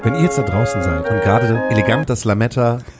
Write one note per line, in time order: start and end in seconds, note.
0.00 0.50 C#4
0.00 0.77 C#4
0.00 0.51 G#4
0.00 1.03 F5
0.51 1.01 G#4
0.51 1.52 C#5
0.77 1.02 C4
1.03 1.53 A#3
1.03 1.53 A#4
1.03 1.53 G5
1.53 2.03 C4
1.53 2.03 D#4
1.53 2.03 C5
1.53 2.03 G#5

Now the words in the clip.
Wenn ihr jetzt da draußen seid und gerade elegant das Lametta